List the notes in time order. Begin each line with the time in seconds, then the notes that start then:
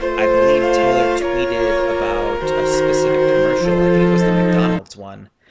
0.00 A3 F4 C5
0.60 F5
1.21 A#3 A#4 C#5
2.39 D#3 F#4 C5
3.59 F3 F4 A4
4.20 D#4